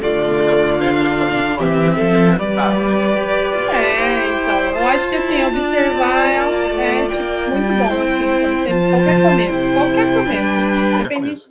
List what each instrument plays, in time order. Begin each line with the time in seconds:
0.00 cello D3, viola A3, violin F4 D5
0.79 viola D4, violin F5
1.57 cello E3, viola C4, violin G4 E5
1.95 cello F3, violin A4
2.38 cello G3, viola G4, violin B4 D5
3.16 cello G4
3.53 cello F4
3.95 cello E4, violin C5 G5
4.74 cello F4, viola F4, violin A5
5.13 cello E4
5.52 cello D4, violin D5
5.93 cello C4
6.31 cello A#3
6.70 cello A3
7.08 cello A#3, violin G5
7.52 cello G3
7.88 cello C4, viola E4, violin C5
8.67 cello F3, viola F4, violin A5
9.47 cello C3, viola E4, violin G5
10.25 cello G3, viola D4, violin B4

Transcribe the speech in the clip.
às vezes aquela pessoa. É aquela história, a gente só ajuda quem quer ser ajudado, né? Né? É, então, eu acho que assim, observar é, é tipo, muito bom, assim, quando sempre, qualquer uhum. começo, qualquer começo, assim, qualquer independente começo.